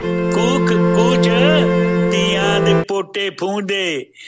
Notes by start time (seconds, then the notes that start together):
0.00 F3 A3 F4 C5
2.39 E3 G4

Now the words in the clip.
ਕੂਕ ਕੂਚ ਤੀਆਂ ਦੇ ਪੋਟੇ ਫੂੰਦੇ